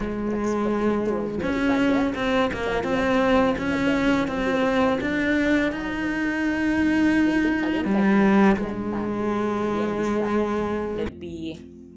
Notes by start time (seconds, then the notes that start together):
0.00 G#3
1.42 C#4
2.15 C4
2.53 A#3
2.83 C4
3.57 C#4
4.27 C4
5.00 D4
5.72 D#4
7.84 G3
8.56 G#3